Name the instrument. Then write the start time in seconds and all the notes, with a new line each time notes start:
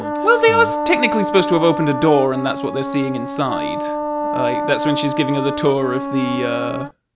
trombone
0.00 D4
2.30 C#4
3.45 D4
5.76 C#4